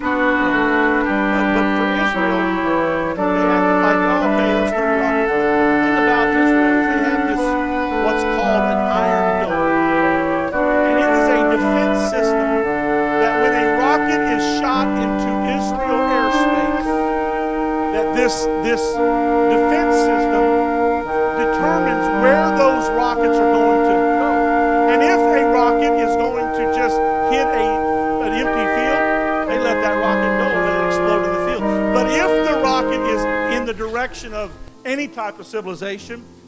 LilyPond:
<<
  \new Staff \with { instrumentName = "flute" } { \time 4/4 \tempo 4 = 57 b'2 cis''4 d''4 | e''4 fis''2. | e''4 b'8 cis''8 d''4 e''4 | fis''2 g''2~ |
g''2 f''2 | g''2 f''2~ | f''4 g''2 dis''4 | c''4 d''4 dis''4 c''4 | }
  \new Staff \with { instrumentName = "oboe" } { \time 4/4 fis'4 g'2 a'4 | b'8 a'2~ a'8 b'4~ | b'8 a'8 g'4 fis'4 b'8 a'8~ | a'2 b'4 c''4 |
ais'1~ | ais'1~ | ais'2. g'4 | gis'2 ais'4. gis'8 | }
  \new Staff \with { instrumentName = "clarinet" } { \time 4/4 d'2 e'4 d'4~ | d'8 cis'8 d'2. | b4 e'4 d'4. cis'8 | d'2. dis'4~ |
dis'2 d'2 | dis'2 d'2~ | d'4 dis'2.~ | dis'4 f'4 dis'2 | }
  \new Staff \with { instrumentName = "bassoon" } { \time 4/4 b8 a8 g4 fis8 e8 fis4 | g8 a8 d4 d'8 cis'8 b8 a8 | g8 fis8 e4 b8 a8 g8 a8 | d2 g4 c'8 d'8 |
dis'4 dis4 ais2 | dis8 f8 g8 dis8 ais2~ | ais4 dis2. | gis8 g8 f4 g8 dis8 gis4 | }
>>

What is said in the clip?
You know, but, but for Israel, they acted like, oh, okay, there was 30 rockets. But, but the thing about Israel is they have this, what's called an iron dome. And it is a defense system that when a rocket is shot into Israel airspace, that this, this defense system determines where those rockets are going to go. And if a rocket is going to just hit a, an empty field, they let that rocket go and let it explode in the field. But if the rocket is in the direction of any type of civilization,